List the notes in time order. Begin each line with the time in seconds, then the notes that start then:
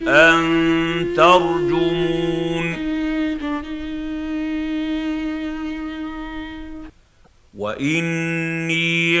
0.01 E4
0.88 F4
2.72 D#4
3.41 D4
3.62 D#4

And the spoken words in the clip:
ان ترجمون واني